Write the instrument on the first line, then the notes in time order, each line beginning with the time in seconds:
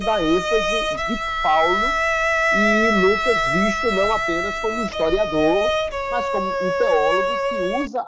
violin
0.00 D#5
0.97 E5
4.92 D#5
5.91 C#5